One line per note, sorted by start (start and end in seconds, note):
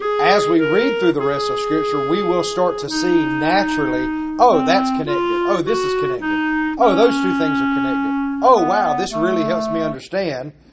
0.00 0.57 G#4
0.57 1.14 A#4
1.17 2.87 G#4
2.87 4.46 D#4
4.48 5.04 C4
5.04 5.62 F4
5.62 6.18 F#4
6.18 6.76 D#4
6.78 8.51 C#4
8.51 9.09 B3
9.09 9.95 A3